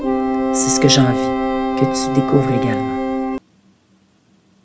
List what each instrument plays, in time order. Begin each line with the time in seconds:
0.00 tuba C4, saxophone G4, viola C5, trumpet E5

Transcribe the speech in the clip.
c'est ce que j'ai envie que tu découvres également.